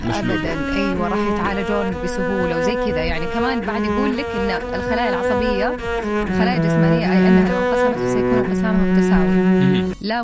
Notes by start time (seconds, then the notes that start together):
0.02 E4
0.22 D#4
0.53 C#4
0.96 G#3
1.47 A#3
1.92 B3
3.13 A#3
3.65 G#3
4.13 A#3
4.61 B3
5.79 A#3
6.02 G#3
6.28 F#3
6.53 E3
7.03 F#3
7.47 B3
7.95 B2
8.46 F#3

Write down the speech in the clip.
مشلول. ابدا. أيوه راح يتعالجون بسهولة وزي كذا. يعني كمان بعد يقول لك إن الخلايا العصبية خلايا جسمانيه أي أنها لو انقسمت فسيكون انقسامها متساوي. لا